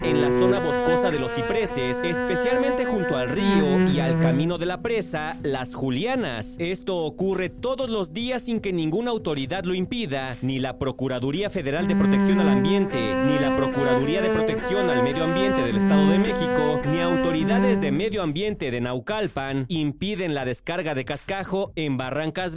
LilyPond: \new Staff \with { instrumentName = "cello" } { \time 4/4 \tempo 4 = 107 b,4 b4 ais4 b4~ | b2 g8 fis8 e4 | b1~ | b1~ |
b1~ | b4 g2 c'4~ | c'8 b8 a4 b4 c'4 | g4 b4 c'4 g4 | }